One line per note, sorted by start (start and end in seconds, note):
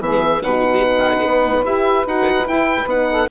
0.00 0.41 E3
0.00 0.41 B3
0.00 0.42 G#4
0.00 0.43 E5
0.41 1.24 B2
0.41 1.64 D#4
0.41 3.09 B4
0.41 1.65 F#5
1.24 1.63 B3
1.63 2.05 E4
1.63 2.05 G4
1.63 2.06 E5
2.06 2.47 D#4
2.06 2.44 F#4
2.06 2.47 F#5
2.44 2.86 E4
2.44 2.85 E4
2.44 2.88 G5
2.85 3.26 B3
2.85 3.28 D#4
2.85 3.28 F#5
3.11 3.28 A4